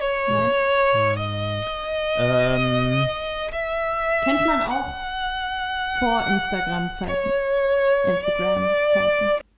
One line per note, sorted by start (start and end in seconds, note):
0.00 1.16 C#5
1.16 3.51 D#5
3.51 4.69 E5
4.70 7.05 F#5
7.07 8.22 C#5
8.22 9.40 D5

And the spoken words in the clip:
Nein. Äh, Ähm, Kennt man auch vor Instagram-Zeiten. Instagram-Zeiten.